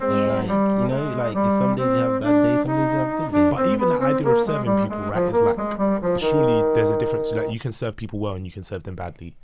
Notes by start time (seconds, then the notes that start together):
0.00 C4
0.47 G3
0.89 G#3
1.33 G3
1.77 C4
2.23 D4
2.66 D#4
3.31 D4
3.56 C4
3.78 B3
3.99 C4
4.24 A#3
4.45 G#3
4.65 G3
4.89 G#3
5.13 F3
5.31 A#3
5.57 G#3
5.77 G3
6.01 F3
6.19 D#3